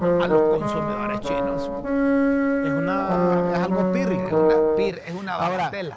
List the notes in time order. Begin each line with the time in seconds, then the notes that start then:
0.00 F3
0.27 D#3
0.59 G#3
1.22 C#3
1.82 C#4
3.08 F3
3.68 F#3
4.29 D#3